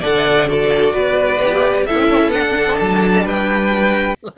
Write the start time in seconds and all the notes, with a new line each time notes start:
0.00 D3 A4 D5 F#5
0.46 F#4 A4 D5
0.93 B3 B4
1.40 G4
1.86 C#4 E4 A4 E5
2.30 D4 F#5
2.79 F#3 A5
3.24 G3 B4 G5